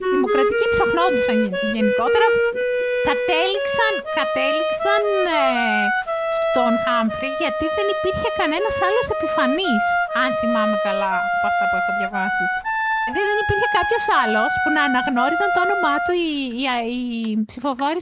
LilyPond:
\new Staff \with { instrumentName = "clarinet" } { \time 4/4 \tempo 4 = 119 fis'8 gis'8 ais'4 b'4 cis''8 b'8 | ais'4 b'2 cis''4 | dis''4. e''8 dis''8 e''8 fis''4 | e''2 dis''2~ |
dis''4 cis''4 dis''4 f''4 | dis''2 f''2 | fis''4 a''4 gis''2 | fis''2 f''2 | }